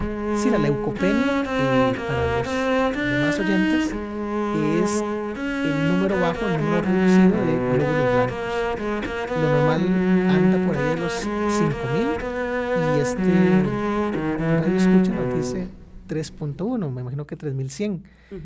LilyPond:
\new Staff \with { instrumentName = "cello" } { \time 4/4 \tempo 4 = 123 gis2 cis'4 c'4 | ais4 c'4 d'4 dis'4 | gis2. cis'4~ | cis'8 b8 ais8 gis8 fis4 b,4 |
b4 ais4 gis8 ais8 b4 | fis2 b8 ais8 gis4 | ais4 b2 fis4 | gis4 dis8 e8 fis4 b,4 | }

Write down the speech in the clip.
Sí, la leucopenia, eh, para los demás oyentes, es el número bajo, el número reducido de glóbulos blancos. Lo normal anda por ahí de los 5000 y este radio escucha nos dice 3.1, me imagino que 3100.